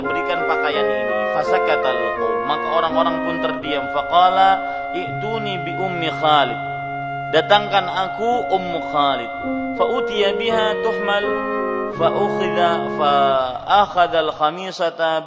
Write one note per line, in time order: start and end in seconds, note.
0.00 0.73 C#4
0.00 0.38 F4
0.00 0.36 G#4
0.00 0.72 F5
0.37 0.74 G4
0.37 0.72 A#4
0.72 1.44 G#3
0.72 1.07 G#4
0.72 2.17 C5
0.72 1.44 D#5
1.07 1.44 F#4
1.44 2.15 A3
1.44 2.88 F4
1.44 1.82 F5
1.82 2.16 D#5
2.15 2.87 A#3
2.15 2.88 A#4
2.15 2.89 C#5
2.88 3.61 C4
2.88 3.59 D#4
2.88 9.75 G#4
2.88 3.62 D#5
3.59 11.18 C#4
3.59 10.49 F5
3.65 5.06 C#4
5.06 8.30 C#3
8.30 9.39 C#4
9.43 9.76 C4
9.76 10.11 A#3
9.76 11.18 A#4
10.11 10.47 G#3
10.49 11.22 F#3
10.49 11.92 D#5
11.18 11.95 G#3
11.18 11.94 C4
11.18 11.54 G#4
11.56 11.92 F#4
11.92 13.39 C#3
11.92 13.39 G#3
11.92 13.39 F4
11.92 13.37 C#5